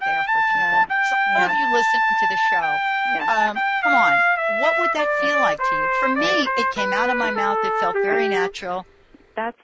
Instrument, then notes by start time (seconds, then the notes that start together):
trumpet
0.00 G5
0.27 A5
0.89 G5
1.47 A5
2.62 G5
3.20 A5
3.55 G5
3.82 F5
4.37 E5
4.97 D5
5.59 C5
6.15 D5
6.45 C5
6.76 B4
7.35 A4
7.94 G4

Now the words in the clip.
there for people? So all of you listening to the show, um, come on, what would that feel like to you? For me, it came out of my mouth. It felt very natural. That's